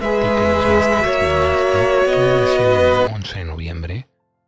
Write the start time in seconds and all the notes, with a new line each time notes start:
0.00 G#3 G#4 B4 E5
1.00 A#3 F#4 C#5
2.05 B3 D#5
2.58 B4